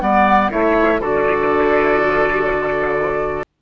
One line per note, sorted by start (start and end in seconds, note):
0.00 0.50 G3
0.00 0.49 B3
0.00 0.51 D5
0.00 0.49 F#5
0.49 0.99 A3
0.49 0.99 E4
0.49 1.00 C#5
0.49 1.01 E5
0.99 3.43 D3
0.99 3.43 F#4
0.99 3.43 A4
0.99 3.43 D5